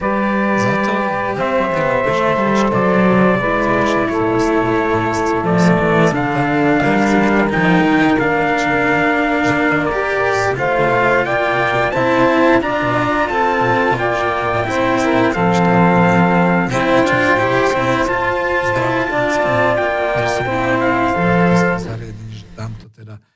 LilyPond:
<<
  \new Staff \with { instrumentName = "trumpet" } { \time 4/4 \tempo 4 = 88 d''2 e''2 | d''2 cis''2 | d''4 f''2 g''4 | f''2~ f''8 d''4 f''8~ |
f''8 g''4 a''4 ais''4 a''8~ | a''8 g''2 f''4.~ | f''8 g''2 a''4.~ | a''4 g''4. f''4. | }
  \new Staff \with { instrumentName = "saxophone" } { \time 4/4 b'2 c''2~ | c''4 b'4 a'2~ | a'2 ais'2~ | ais'2.~ ais'8 c''8~ |
c''8 d''4 c''4 d''4 a'8~ | a'8 d''4 c''8 ais'8 a'4.~ | a'8 c''2.~ c''8 | d''2 c''2 | }
  \new Staff \with { instrumentName = "cello" } { \time 4/4 g'2. a'4~ | a'4 e'2. | a4 d'2 dis'4 | d'2~ d'8 g'4 f'8~ |
f'4. e'4 f'4.~ | f'4. e'4 c'4.~ | c'8 e'8 f'8 g'8 e'8 f'4.~ | f'2 e'4 a'4 | }
  \new Staff \with { instrumentName = "cello" } { \time 4/4 g2 c'8 b8 a8 g8 | fis4 gis4 a2 | f8 e8 d4 g4 f8 dis8 | ais2.~ ais8 a8~ |
a8 ais4 c'4 d'4 c'8~ | c'8 ais4 c'4 f4.~ | f8 c'8 d'8 e'8 c'8 f'4 e'8 | d'8 c'8 ais4 c'4 f4 | }
>>